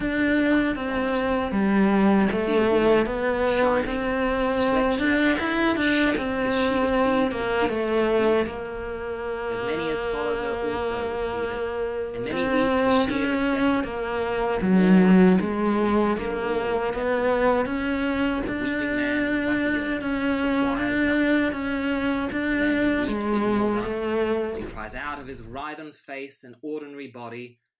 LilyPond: \new Staff \with { instrumentName = "cello" } { \time 4/4 \tempo 4 = 78 d'4 c'4 g4 a4 | b4 c'4. d'8 e'8 d'8 | c'4. ais8 a4 ais4~ | ais1 |
c'4 cis'4 ais4 fis4 | gis4 ais4 b4 cis'4 | d'2 cis'4 d'4 | cis'4 d'4 gis4 a4 | }